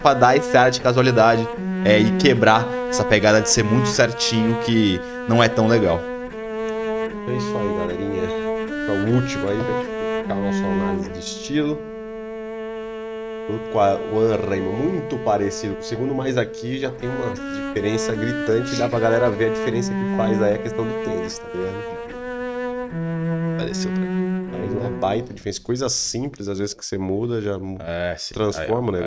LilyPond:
\new Staff \with { instrumentName = "cello" } { \time 4/4 \tempo 4 = 76 b4 ais4 fis4 b4 | ais8 gis8 ais4 b2 | a4 gis4 a4 d'8 cis'8 | b8 a8 g4 a2~ |
a1~ | a4. b8 cis'8 a8 d'8 cis'8 | b8 a8 g4 a4 ais4 | b4 e4 fis4 b,4 | }